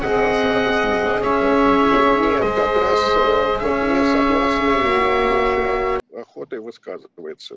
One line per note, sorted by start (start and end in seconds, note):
0.00 1.20 C4
0.00 4.83 G#4
0.00 1.23 D#5
0.00 1.20 F#5
1.20 2.40 C#4
1.20 2.42 C#5
1.20 2.40 E5
2.40 3.61 G#3
2.40 3.62 C5
2.40 3.58 D#5
3.58 4.81 C#4
3.58 6.00 C#5
3.58 5.99 E5
4.81 6.00 A#3
4.81 6.00 F#4